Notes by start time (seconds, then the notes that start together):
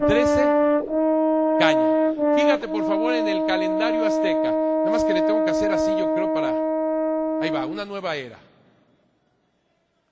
0.00 D4
0.87 D#4
2.16 D4
2.60 D#4